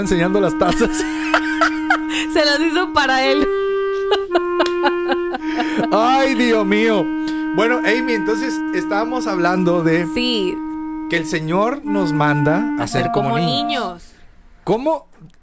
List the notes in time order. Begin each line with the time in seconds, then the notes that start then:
0.00 D#4
3.23 G4
4.27 F4
5.35 D#4
11.82 D4
12.88 A#3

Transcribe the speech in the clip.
enseñando las tazas. Se las hizo para él. Ay, Dios mío. Bueno, Amy, entonces estábamos hablando de Sí, que el Señor nos manda a, a ser como, niños. ¿Cómo